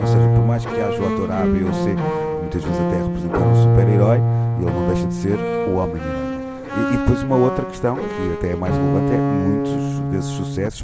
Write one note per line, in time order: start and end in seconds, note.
0.00 0.65 A#2
0.68 0.99 A#3
0.99 1.33 A3
1.34 1.68 G3
1.68 1.99 F3
1.99 2.65 D#3
2.66 3.33 F3
3.37 4.68 A#2
4.68 5.33 F3
5.33 5.98 A#3
5.98 6.64 C4
6.68 7.30 C#4
7.30 7.96 F#3
8.00 8.67 G#3
8.67 10.67 C#3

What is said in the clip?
Ou seja, por mais que haja o ator A, B ou C, muitas vezes até representar um super-herói, ele não deixa de ser o Homem-Aranha. E, e, depois uma outra questão, que até é mais relevante, é muitos desses sucessos,